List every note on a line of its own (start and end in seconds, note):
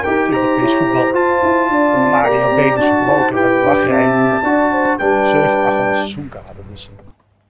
0.00 1.13 G4
0.00 0.28 A#4
0.00 0.31 G5
0.06 0.61 D#4
0.32 0.59 C5
0.32 1.14 A#5
0.59 1.13 E4
0.59 0.87 C#5
0.87 1.70 C5
1.13 2.23 F4
1.13 1.41 F4
1.13 2.24 A5
1.42 1.69 E4
1.69 1.95 D4
1.69 3.06 D5
1.95 2.22 C4
2.23 2.50 A#3
2.23 2.80 G4
2.23 2.77 A#5
2.50 2.77 C4
2.77 3.05 D4
2.77 3.32 F#4
2.77 3.32 A5
3.06 3.35 D#4
3.06 3.33 C5
3.32 3.62 E4
3.32 4.42 G4
3.32 3.88 B4
3.32 3.90 G5
3.63 3.87 D4
3.87 4.42 C4
3.87 4.43 E5
3.87 4.98 A5
4.42 4.97 D4
4.42 4.99 F#4
4.42 4.71 D5
4.71 4.97 C5
4.97 6.11 G3
4.97 6.10 D4
4.97 6.07 B4
4.97 6.08 G5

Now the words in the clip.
het Europees voetbal onder Mario Been is verbroken. We hebben wachtrij nu met 700, 800 seizoenkaarten. Dus eh,